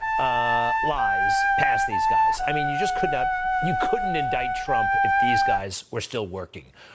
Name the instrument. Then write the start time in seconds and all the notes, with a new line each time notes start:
flute
0.00 A5
0.96 G5
1.90 A5
2.36 F#5
4.66 G5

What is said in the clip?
uh, lies past these guys. I mean, you just could not. You couldn't indict Trump if these guys were still working.